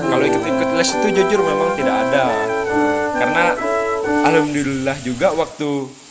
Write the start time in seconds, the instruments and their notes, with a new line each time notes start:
0.00 trombone C4, tuba E4, horn G4, trumpet G5
0.25 trombone D4
0.41 trombone E4, horn C5
0.48 tuba C4
0.89 tuba B3, trombone D4, horn G4
1.13 trombone E4
1.34 tuba G3, trombone F4, horn B4
1.78 tuba C4, trombone E4, horn C5
2.22 tuba C#4, horn A4, trumpet A5
2.48 trumpet G5
2.65 trombone D4, trumpet F#5
2.72 tuba D4
3.12 tuba B3, horn B4, trumpet G5
3.56 tuba C#4, trombone E4, horn A4, trumpet E5
4.03 trombone D4, tuba D4, trumpet F#5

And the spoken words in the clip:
iya. Kalau ikut-ikut les itu jujur memang tidak ada. Karena alhamdulillah juga waktu